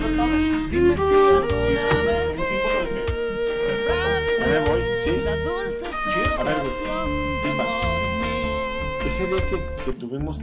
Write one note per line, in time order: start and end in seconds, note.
0.00 0.70 D#4
0.72 0.96 F4
0.97 1.42 G4
1.42 2.37 A#4
2.37 2.84 C5
2.84 5.91 A#4
5.91 6.37 D#5
6.37 9.91 C5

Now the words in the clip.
la tabla. Dime si alguna Un vez símbolo de que Ya me voy, sí. la dulce Chido. A ver, güey. sensación de amor en mí. Ese día que, que tuvimos